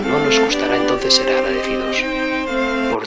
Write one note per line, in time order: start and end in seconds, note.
0.00 0.48 A3
0.00 0.48 C4
0.00 0.51 A4
0.00 0.51 F5
0.48 0.97 B3
0.48 0.97 D4
0.48 1.99 G4
0.48 1.00 D5
1.00 2.47 C4
1.00 1.98 C4
1.00 1.49 C5
1.53 2.00 D#5
1.98 2.47 D#4
1.98 2.95 C5
1.98 2.46 G5
2.46 2.95 A3
2.46 2.95 C4
2.46 2.95 F5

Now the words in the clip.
no nos costará entonces ser agradecidos. Por